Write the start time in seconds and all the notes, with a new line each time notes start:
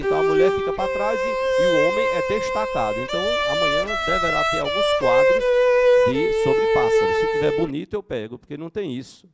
0.02 G4
0.77 C5
3.08 D5
3.87 E5
4.64 D5
5.00 C5
5.39 B4
6.13 A4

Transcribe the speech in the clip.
Então a mulher fica para trás e, e o homem é destacado. Então amanhã deverá ter alguns quadros de sobre pássaros. Se tiver bonito, eu pego, porque não tem isso.